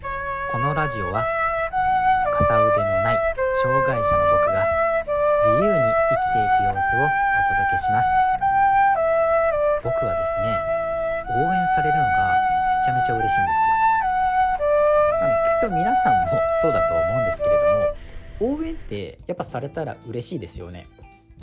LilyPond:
\new Staff \with { instrumentName = "flute" } { \time 4/4 \tempo 4 = 107 cis''2 e''4 fis''4 | d''4 e''4 c''4 d''4 | e''4 d''4 e''4 fis''4 | g''2 fis''4 g''4 |
e''4 d''8 e''2~ e''8 | fis''2.~ fis''8 g''8 | a''4 fis''4 d''4 e''4 | fis''4 e''2 d''4 | }